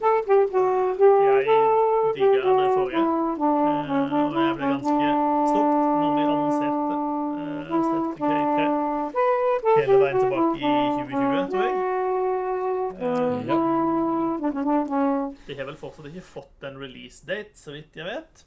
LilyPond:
\new Staff \with { instrumentName = "saxophone" } { \time 4/4 \tempo 4 = 125 a'8 g'8 fis'4 g'4 a'4~ | a'8 g'8 fis'4 e'4 d'4 | cis'8 d'8 e'8 cis'8 d'2~ | d'1 |
e'4 d'2 b'4 | a'8 g'8 fis'8 e'8 d'4 cis'4 | fis'2. b4 | e'2 d'16 cis'16 d'8 cis'4 | }